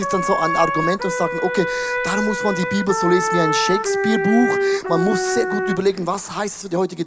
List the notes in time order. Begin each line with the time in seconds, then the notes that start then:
0.00 C#5
0.99 B4
2.87 A4
3.84 G4
4.84 F#4